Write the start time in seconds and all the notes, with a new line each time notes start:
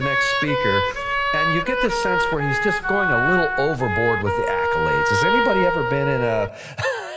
0.00 C#5
0.46 B4
0.94 C#5
1.65 B4
1.88 A#4
2.38 G#4
2.82 F#4
3.79 G#4
4.25 A#4